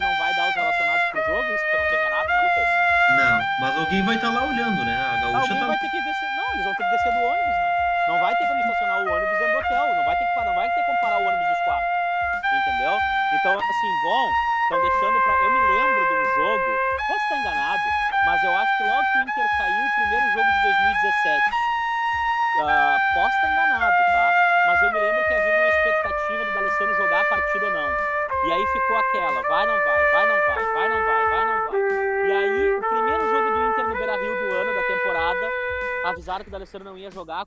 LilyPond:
\new Staff \with { instrumentName = "trumpet" } { \time 4/4 \tempo 4 = 53 g''8 f''8 dis''4 f''4 g''4~ | g''2 f''2 | dis''8 f''2~ f''8 g''4 | ais''4 c''2 gis''4 |
g''4 gis''4 g''8 gis''8 ais''4 | g''4 f''4 dis''4 d''4~ | d''4 c''4 d''4 a'4 | g'4 a'4 b'2 | }